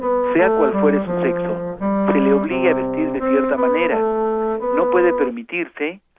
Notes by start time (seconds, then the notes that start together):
0.00 B3
0.38 A3
0.72 G3
1.05 F3
1.80 G3
2.47 C3
3.18 C4
3.55 B3
3.90 A3
4.59 B3